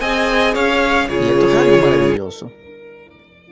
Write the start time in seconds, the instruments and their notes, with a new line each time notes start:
0.00 cello C4, viola G#4, violin D#5 G#5
0.53 cello C#4, violin C#5 F5
1.08 cello C#3, viola F4, violin G#4 C#5